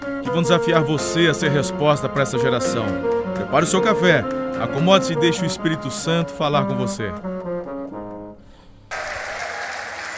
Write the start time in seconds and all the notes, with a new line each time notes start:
0.00 C#4
0.24 B3
0.42 A#3
0.93 G#3
1.39 F#3
1.88 G#3
2.32 A#3
2.57 C4
2.79 C#4
3.02 A#3
3.24 F#3
3.47 G#3
3.74 A#3
4.19 C4
4.66 C#4
4.89 C4
5.14 A#3
5.36 F#3
5.56 G#3
6.02 C#3
6.52 G3
6.97 G#3
7.22 F#3
7.43 F3
7.64 C#3
7.91 G#2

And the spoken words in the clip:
que vão desafiar você a ser resposta para essa geração. Prepare o seu café, acomode-se e deixe o Espírito Santo falar com você.